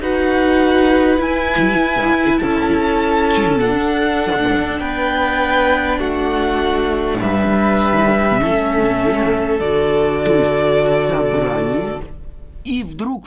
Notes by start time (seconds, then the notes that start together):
0.00 D#4 F#4 B4 F#5
1.18 E4 G#5
2.38 C#4 A4 A5
3.59 D4 F#5
4.79 B3 B4 G5
5.98 A3 F#4 F#5
7.20 G3 B4 E5
8.39 A3 C#4 A4
9.60 D3 F#4 D5